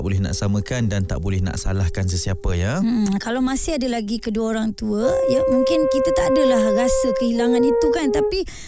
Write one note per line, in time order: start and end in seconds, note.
0.00 5.00 G4
5.00 7.33 C5
7.34 8.01 A#4
8.02 8.32 G#4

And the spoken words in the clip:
boleh nak samakan dan tak boleh nak salahkan sesiapa ya. Hmm, kalau masih ada lagi kedua orang tua, ya mungkin kita tak adalah rasa kehilangan itu kan, tapi